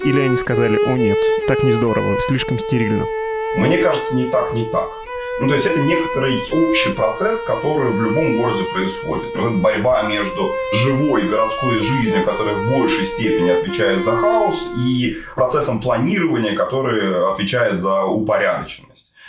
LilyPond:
\new Staff \with { instrumentName = "violin" } { \time 4/4 \tempo 4 = 127 fis'4 gis'4 a'4 gis'4 | b'4 a'2.~ | a'2~ a'8. b'4~ b'16~ | b'4.~ b'16 c''4 ais'4~ ais'16~ |
ais'1~ | ais'4 c''2. | cis''4 ais'8 a'8 ais'2 | a'4 f'2. | }